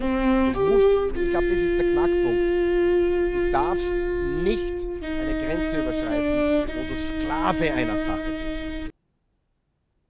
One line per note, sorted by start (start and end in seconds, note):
0.00 0.54 C4
0.54 1.09 G4
1.15 5.01 F4
5.01 6.10 D#4
6.10 6.65 D4
6.67 8.90 D#4